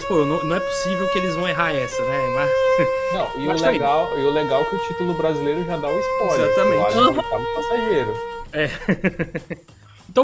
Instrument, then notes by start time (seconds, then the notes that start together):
violin
0.00 C#5
1.91 C5
3.20 A#4
5.86 C5
7.17 A#4